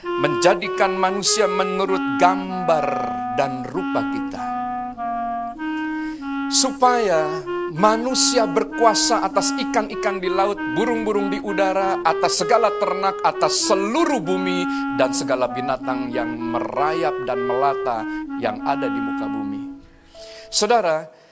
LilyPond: \new Staff \with { instrumentName = "clarinet" } { \time 4/4 \tempo 4 = 97 f'4 fis'4 gis'4 cis'4 | b2 cis'4 b4 | ais4 dis'4 cis'4 gis'8 fis'8 | f'8 dis'8 cis'4 dis'4 cis'4 |
fis'8 f'8 dis'4 cis'8 dis'8 f'8 g'8 | gis'4. fis'8 e'8 dis'8 cis'4~ | cis'4 b8 cis'8 dis'8 e'8 fis'4 | g'4 dis'8 cis'16 b16 cis'2 | }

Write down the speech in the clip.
menjadikan manusia menurut gambar dan rupa kita. Supaya manusia berkuasa atas ikan-ikan di laut, burung-burung di udara, atas segala ternak, atas seluruh bumi, dan segala binatang yang merayap dan melata yang ada di muka bumi. Saudara,